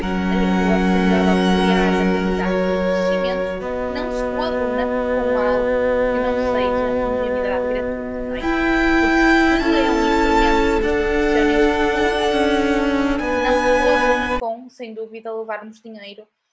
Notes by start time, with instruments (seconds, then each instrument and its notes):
0.00 cello F#3, viola C#4, violin A#4 F#5
2.41 viola F#4, violin C#5
3.58 cello B3, violin B4 D#5
8.40 cello E4, viola E4, violin G5
9.59 cello C#4, violin A4 A5
10.81 cello D4, viola D4, violin F#5
12.31 cello C#4
13.18 cello B3, violin B4 G#5